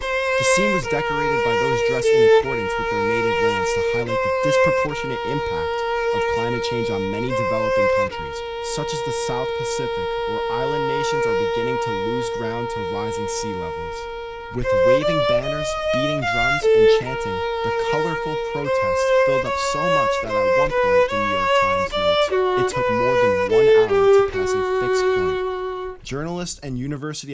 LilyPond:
\new Staff \with { instrumentName = "violin" } { \time 4/4 \tempo 4 = 74 c''4 ais'4. a'8 ais'4~ | ais'4 c''4 ais'2~ | ais'4 c''4 ais'2~ | ais'1~ |
ais'2 c''8 d''8 dis''4 | f''8 a'8 ais'2 c''4 | cis''4 c''8 b'8 cis''4 d''8 fis'8 | b'4 a'8 g'8 fis'2 | }